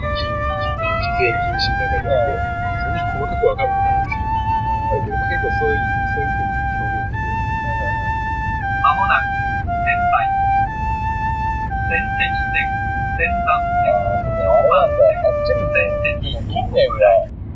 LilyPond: \new Staff \with { instrumentName = "flute" } { \time 4/4 \tempo 4 = 118 d''4. e''8 f''4 g''4 | f''2. g''4 | a''2 g''2~ | g''2 a''2~ |
a''4 g''2 f''4 | g''4 a''2 g''4~ | g''2 f''2 | e''4 d''8 e''16 f''16 d''2 | }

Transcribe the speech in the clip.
禁喫煙禁止みたいなの書いてあってそんな細かく分かるのかなってあるけど、まあ、結構そういうそういうふうに表現するよねはいはいはいまもなく仙台です。仙石線、仙山線、あー。でもあれなんだあっちにもでも近年は